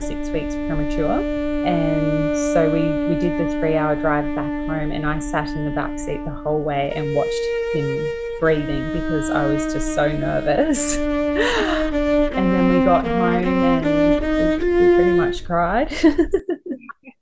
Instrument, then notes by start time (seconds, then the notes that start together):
viola
0.00 D4
6.89 A#4
8.43 D#4
10.74 D4
11.56 D#4
11.92 D4
12.32 C4
13.04 A#3
13.43 C4
13.83 D4
14.21 D#4
14.59 F4